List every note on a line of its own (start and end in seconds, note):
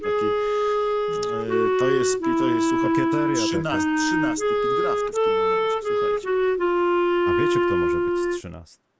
0.00 1.46 G#4
1.47 2.19 F#4
2.19 3.65 E4
3.66 4.37 D#4
4.37 5.10 G#4
5.12 5.82 A4
5.82 6.18 G#4
6.23 6.57 F#4
6.57 8.40 F4